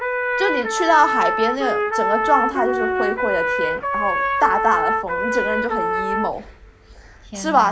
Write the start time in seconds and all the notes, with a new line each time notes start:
0.00 B4
0.64 A4
1.59 G#4
1.91 A4
2.54 F#4
3.16 B4
3.82 C#5
4.42 A4
5.08 B4
5.69 A4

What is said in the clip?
就你去到海边，那个整个状态就是灰灰的天，然后大大的风，你整个人就很 emo，是吧？